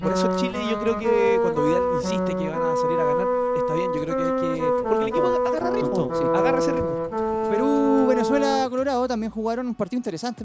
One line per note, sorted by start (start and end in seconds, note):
0.01 0.52 F#3
0.52 1.02 G#3
1.03 1.54 A#3
1.54 2.02 B3
2.02 2.51 F#3
2.51 4.04 B3
4.08 4.58 C4
4.58 4.83 B3
4.83 5.08 A3
5.10 5.57 B3
5.57 6.08 B2
6.08 7.09 E3
7.10 8.63 A3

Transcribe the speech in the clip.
Por eso Chile, yo creo que cuando Vidal insiste que van a salir a ganar, está bien. Yo creo que hay que. Porque el equipo todo. agarra ritmo. todo, sí. Agarra ese ritmo. Perú, Venezuela, Colorado también jugaron un partido interesante.